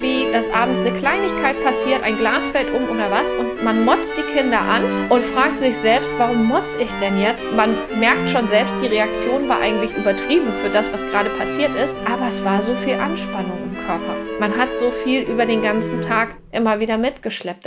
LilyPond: <<
  \new Staff \with { instrumentName = "violin" } { \time 4/4 \tempo 4 = 118 cis''4 d''4 e''4 cis''4 | fis''4 d''2 e''4 | fis''4 e''2 fis''4~ | fis''4. f''4 dis''4 f''8~ |
f''8 dis''2 d''4 g''8~ | g''8 f''4 e''2 d''8~ | d''2. e''8 d''8 | cis''2 b'2 | }
  \new Staff \with { instrumentName = "violin" } { \time 4/4 a'2 b'4 a'4 | cis''4 b'2 a'4~ | a'4 b'4 a'2~ | a'4. ais'8 a'8 g'4 a'8~ |
a'8 ais'4 c''4 ais'4 g'8~ | g'1~ | g'2. e'4~ | e'2 fis'4 e'4 | }
  \new Staff \with { instrumentName = "viola" } { \time 4/4 e'4 fis'4 e'4. g'8 | cis'4 d'8 e'8 fis'4 e'4 | d'8 cis'8 d'4 cis'4 d'4~ | d'2~ d'8 dis'8 d'8 c'8~ |
c'8 g'4 f'2 d'8~ | d'4. c'2 b8~ | b1 | a2. gis4 | }
  \new Staff \with { instrumentName = "cello" } { \time 4/4 a4 fis4 gis4 a4 | ais4 b2 cis'4 | d'4 g4 a4 d4~ | d4. g8 ais8 c'8 ais8 a8 |
f8 g4 a4 ais4 b8~ | b4. c'4 c4 g8~ | g2. gis4 | a2 dis4 e4 | }
>>